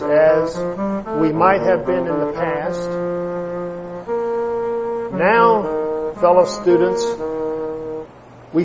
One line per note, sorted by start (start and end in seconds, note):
0.00 0.24 D3
0.25 0.51 E3
0.53 0.76 F3
0.76 1.02 G3
1.04 1.30 A3
1.33 1.56 A2
1.56 1.82 A#2
1.83 2.07 C3
2.07 2.33 D3
2.33 2.59 E3
2.62 4.05 F3
4.06 5.10 A#3
5.11 5.35 F#3
5.35 5.61 F3
5.61 6.13 D#3
6.14 6.66 G#3
6.67 7.16 A#3
7.16 8.06 D#3